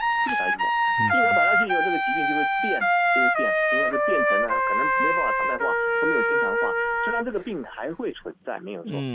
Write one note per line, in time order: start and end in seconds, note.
0.00 0.27 A#5
0.27 0.55 G#5
0.58 1.09 A#5
1.09 1.65 F5
1.68 2.80 G5
2.80 3.35 F5
3.35 3.91 D#5
3.92 4.48 D5
4.49 5.59 C5
5.59 7.27 A#4